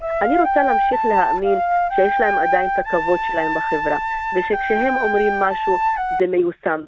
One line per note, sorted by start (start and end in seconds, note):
0.00 0.22 E5
0.22 0.44 F5
0.44 0.91 G5
0.91 1.39 A5
1.43 1.89 F5
1.89 2.84 G5
2.84 4.51 A5
4.51 5.47 G5
5.48 5.96 A5
5.96 6.20 F#5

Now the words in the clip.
אני רוצה להמשיך להאמין שיש להם עדיין את הכבוד שלהם בחברה, ושכשהם אומרים משהו זה מיושם.